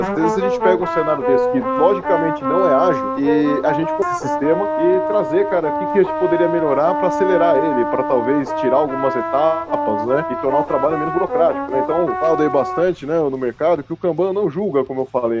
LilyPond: \new Staff \with { instrumentName = "trombone" } { \time 4/4 \tempo 4 = 149 g8 a8 b8 a8 e'4 b4 | c'4 d'4 c'2 | ais8 c'8 d'8 dis'8 f'8 d'8 dis'4~ | dis'2 d'4 dis'4~ |
dis'4 d'2.~ | d'4 dis'4 e'2 | d'4 e'4 d'8 e'8 fis'4 | b8 cis'8 d'8 e'8 fis'2 | }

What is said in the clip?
Às vezes a gente pega um cenário desse que logicamente não é ágil e a gente com esse sistema e trazer, cara, o que, que a gente poderia melhorar para acelerar ele, para talvez tirar algumas etapas, né? E tornar o trabalho menos burocrático, né? Então, falo aí bastante, né, no mercado que o Kanban não julga, como eu falei,